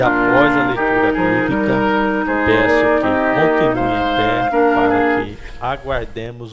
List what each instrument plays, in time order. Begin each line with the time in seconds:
0.00 bassoon A#2, clarinet D4, oboe F4, flute A#4
0.73 bassoon D#3, clarinet D#4, oboe G4
1.13 bassoon F3, oboe G#4
1.49 bassoon G3, oboe A#4
2.26 bassoon G#3, oboe G#4, flute C5
2.64 bassoon A#3, flute D5
3.01 bassoon C4, oboe G4, flute D#5
3.35 bassoon A#3
3.74 bassoon G#3, oboe C5, flute F5
4.50 bassoon A#3, clarinet D4, oboe A#4
4.89 oboe G#4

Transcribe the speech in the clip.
após a leitura bíblica, peço que continue em pé para que aguardemos